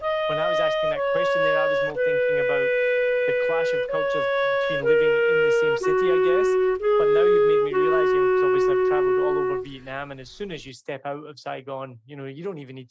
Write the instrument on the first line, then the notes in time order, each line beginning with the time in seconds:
clarinet
0.00 D#5
0.95 C#5
1.95 B4
3.88 C#5
4.83 A#4
5.80 F#4
6.79 G#4
7.70 F#4